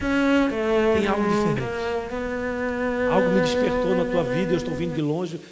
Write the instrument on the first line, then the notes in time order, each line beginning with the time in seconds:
cello
0.00 C#4
0.50 A3
1.04 G#3
1.59 A#3
2.10 B3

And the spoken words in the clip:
tem algo diferente. Algo me despertou na tua vida eu estou vindo de longe.